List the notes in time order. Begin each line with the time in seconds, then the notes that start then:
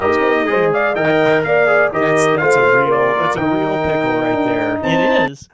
0.00 D#4 G4 A#4 D#5
0.45 G#3 G#4 C5
0.73 D5 F5
0.94 D#3 A#4 D#5 G5
1.43 A#3 D5 F5
1.67 G#4
1.92 D#3 G4 A#4 D#5
2.37 A3 F4 C5 F5
2.84 A#3 A#4
2.90 D5
3.35 D#3 D#4 G5
3.85 D#4
4.31 D4
4.82 C4 C5 A5